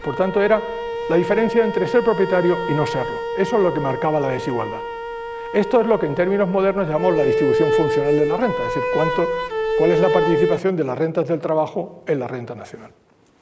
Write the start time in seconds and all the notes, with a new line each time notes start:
0.00 A#4
6.94 A4
8.41 B4
9.49 A4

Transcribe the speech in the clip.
Por tanto, era la diferencia entre ser propietario y no serlo. Eso es lo que marcaba la desigualdad. Esto es lo que en términos modernos llamamos la distribución funcional de la renta, es decir, cuál es la participación de las rentas del trabajo en la renta nacional.